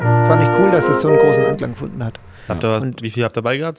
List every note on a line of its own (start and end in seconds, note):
0.00 0.52 A#2
0.00 0.79 D4
0.00 1.04 F4
0.00 1.03 A#4
0.52 0.76 A#3
0.76 1.02 G#3
0.76 1.05 C4
1.04 1.56 G3
1.04 1.57 A#3
1.04 1.29 A#4
1.04 1.58 D#5
1.29 1.55 G#4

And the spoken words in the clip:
Fand ich cool, dass es so einen großen Anklang gefunden hat. Habt ihr was, Und- wie viel habt ihr dabei gehabt?